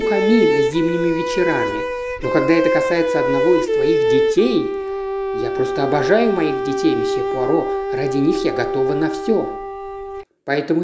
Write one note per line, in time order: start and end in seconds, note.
0.00 0.72 A4
0.73 2.19 B4
2.22 2.94 C5
2.94 3.66 B4
3.66 4.38 A4
4.38 10.23 G4